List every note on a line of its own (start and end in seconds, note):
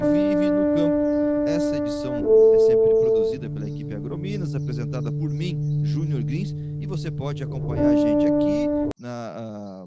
0.00 2.22 D4
2.22 3.33 A3
3.33 7.76 D3
7.76 8.87 D4